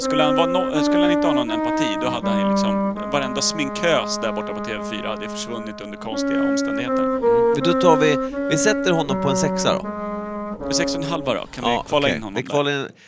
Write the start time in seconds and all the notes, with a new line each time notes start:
0.00 C4
0.73 D4
1.45 D#4
2.21 G3
2.94 G#3
6.10 C#4
6.85 C4
7.20 A#3
7.58 C4
8.30 C#4
9.08 F#3
9.81 G#3
10.59 C#3